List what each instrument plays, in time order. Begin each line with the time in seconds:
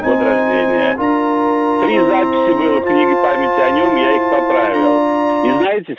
0.00 tuba C4, trombone D#4, horn C5, trumpet G#5
0.96 tuba D4, trombone F4, horn A#4, trumpet A#5
1.88 trombone C4, tuba E4, horn C5
2.82 tuba F4, trombone F4, trumpet A5
3.79 tuba E4
4.71 tuba D4, horn D5, trumpet A#5